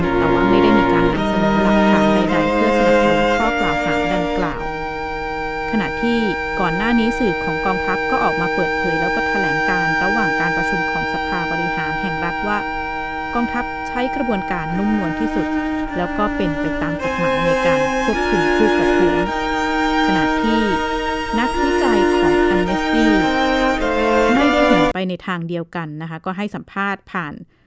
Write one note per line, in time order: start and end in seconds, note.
0.00 1.13 A#2
0.00 1.13 C#4
0.00 1.13 F4
0.00 1.15 A#4
1.13 2.26 G3
1.13 3.39 D#4
1.13 2.27 A#4
1.13 2.28 D#5
2.27 3.41 G#3
2.27 3.40 C5
2.27 4.54 F5
3.41 4.52 A#3
3.41 4.55 D4
3.41 16.99 A#4
4.52 14.71 D#3
4.52 17.01 G5
4.58 18.14 D#4
14.74 15.87 D#4
15.88 17.00 D4
16.99 18.14 C4
16.99 18.12 C5
16.99 19.25 G#5
18.13 19.26 D4
18.13 19.27 F4
18.13 23.79 A#4
19.25 21.52 D#4
19.25 21.54 D#4
19.25 20.38 G5
20.43 22.66 A#5
21.54 22.66 D4
21.54 22.67 F4
22.66 23.21 D#4
22.66 24.37 D#4
22.66 23.79 G5
23.21 23.78 C4
23.78 24.35 A3
23.78 24.35 C5
23.78 24.92 F5
24.37 24.92 B3
24.37 24.92 D4
24.37 24.92 D5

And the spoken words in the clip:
แต่ว่าไม่ได้มีการนำเสนอหลักฐานใด ๆ เพื่อสนับสนุนข้อกล่าวหาดังกล่าวขณะที่ก่อนหน้านี้สื่อของกองทัพก็ออกมาเปิดเผย แล้วก็ถแถลงการระหว่างการประชุมของสภาบริหารแห่งรัฐว่ากองทัพใช้กระบวนการนุ่มนวลที่สุดแล้วก็เป็นไปตามกฎหมายในการควบคุมผู้ประท้วงขณะที่ นักวิจัยของ Amnesty ไม่ได้เห็นไปในทางเดียวกันนะคะ ก็ให้สัมภาษณ์ผ่าน